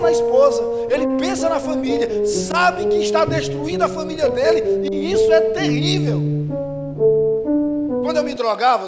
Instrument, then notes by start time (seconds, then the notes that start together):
tuba
0.00 A#3
0.95 C4
1.38 C#4
1.62 C4
1.88 A#3
2.08 G#3
2.33 F#3
2.78 G#3
3.26 C#3
3.70 F#3
4.22 B3
4.42 A3
4.63 G3
5.11 A3
5.57 D3
6.49 C#4
6.98 A3
7.44 D4
7.88 B3